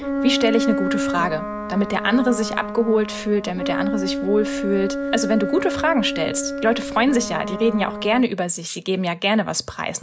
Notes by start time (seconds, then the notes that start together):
0.00 C#4
1.17 G#3
3.55 C#4
7.05 G#3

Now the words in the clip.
wie stelle ich eine gute Frage, damit der andere sich abgeholt fühlt, damit der andere sich wohlfühlt. Also wenn du gute Fragen stellst, die Leute freuen sich ja, die reden ja auch gerne über sich, sie geben ja gerne was preis.